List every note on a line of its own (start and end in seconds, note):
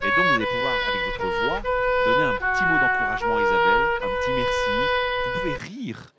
0.00 0.39 C#5
0.39 1.19 B4
1.19 1.59 A#4
1.64 2.40 B4
2.40 3.20 F#4
3.20 4.00 A#4
4.00 5.59 B4